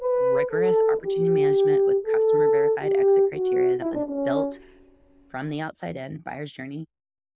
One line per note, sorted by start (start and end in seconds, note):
0.00 0.50 B4
0.50 1.01 A4
1.03 2.04 G4
2.04 2.80 A4
2.81 3.32 G4
3.32 3.80 F#4
3.80 3.93 E4
3.94 4.06 D4
4.07 4.57 C#4